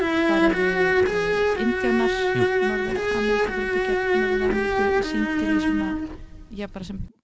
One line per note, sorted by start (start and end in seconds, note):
0.00 0.51 E4
0.53 1.04 F#4
1.06 1.56 G#4
1.56 2.96 F#4
2.96 3.47 G#4
3.47 4.50 F#4
4.51 5.02 G4
5.02 6.04 D#4